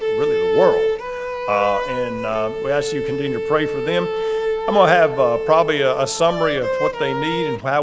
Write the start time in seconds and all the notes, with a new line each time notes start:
0.00 A4
0.99 B4
2.33 A4
6.28 D5
6.61 C5
6.93 A#4